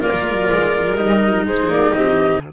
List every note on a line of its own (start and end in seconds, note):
0.00 0.49 A#3
0.00 0.97 F4
0.00 1.46 A#4
0.00 0.95 D5
0.51 0.97 G#3
0.95 1.45 G3
0.95 2.40 D#4
0.95 1.44 D#5
1.45 1.68 G#3
1.45 1.95 G#4
1.45 1.71 C5
1.68 1.92 A#3
1.68 1.93 D5
1.93 2.40 C4
1.93 2.40 G4
1.93 2.40 D#5